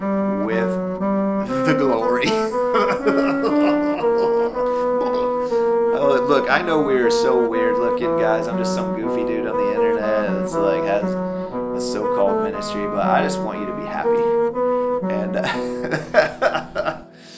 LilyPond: \new Staff \with { instrumentName = "bassoon" } { \time 4/4 \tempo 4 = 120 g4 fis4 g4 c'4 | b8 a8 b4 cis'4 d'4 | ais4 b2 ais4 | b4 gis4 ais4 b4 |
e4 fis4 b,4 b8 ais8 | gis8 fis8 e4 fis4 b,4 | b8 a8 gis4 fis4 gis4 | ais4 b4 fis4 b,4 | }